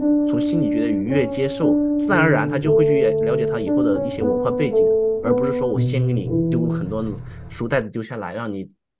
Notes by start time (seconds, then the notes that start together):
0.00 D4
1.09 C#4
1.61 D4
2.10 D3
2.65 A3
3.66 D4
3.93 C#4
4.20 B3
4.71 A3
5.25 B3
5.75 B2
6.29 E3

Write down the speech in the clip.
从心里觉得愉悦、接受，自然而然他就会去了解他以后的一些文化背景，而不是说我先给你丢很多书袋子丢下来，让你